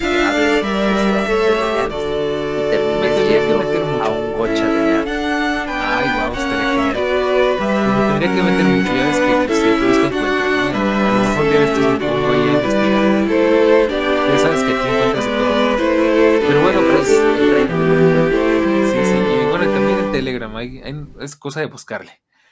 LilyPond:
<<
  \new Staff \with { instrumentName = "violin" } { \time 4/4 \tempo 4 = 95 f''4 e''2 d''4~ | d''2. e''4 | fis''4 g''4 fis''8. e''16 d''4 | e''4 fis''2 e''4 |
fis''4 e''2 d''4~ | d''4 c''4 d''4 e''4 | d''4 c''4 b'4 a'4 | g'4 c''2 b'4 | }
  \new Staff \with { instrumentName = "violin" } { \time 4/4 e''8 d''4. cis''4 a'4~ | a'1~ | a'4 b'4 cis''4 b'4~ | b'4 ais'4 b'4 a'8 g'8 |
fis'4 b'4 a'8 g'8 fis'4 | b'4 a'4 g'4. a'8 | b'4. a'4 g'4 fis'8 | g'2 a'4 g'4 | }
  \new Staff \with { instrumentName = "viola" } { \time 4/4 f'8 a'8 ais'4 a'8 g'8 fis'4~ | fis'2. e'4 | d'2 cis'4 fis'4 | g'4 cis'4 d'4 e'4 |
d'2 cis'4 d'4 | e'2 d'4 c'4 | b4 e'4 d'8 e'8 a8 d'16 c'16 | b4 e'4 d'2 | }
  \new Staff \with { instrumentName = "cello" } { \time 4/4 d'4 g4 a4 d4~ | d2. cis'4 | d'4 b4 ais4 b4 | g4 fis4 b4 cis'4 |
d'4 g4 a4 d4 | g4 a4 b4 c'4 | gis4 a4 b8 c'8 d'4 | e4 a8 g8 fis8 d8 g4 | }
>>